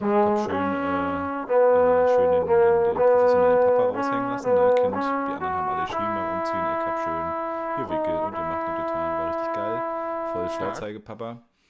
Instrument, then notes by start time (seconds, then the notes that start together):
trombone
0.00 G#3
0.50 C#4
1.47 B3
2.45 A#3
2.97 B3
3.93 C#4
4.42 B3
4.94 C#4
5.40 F#4
5.91 E4
7.88 D#4
8.32 E4